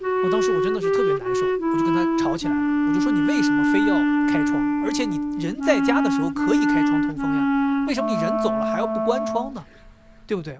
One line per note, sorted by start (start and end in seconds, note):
0.00 0.79 F#4
0.79 1.18 G4
1.21 1.58 F#4
1.58 2.37 E4
2.41 5.56 D4
5.56 6.33 C#4
6.33 7.12 D4
7.13 7.92 C#4
7.94 9.52 A3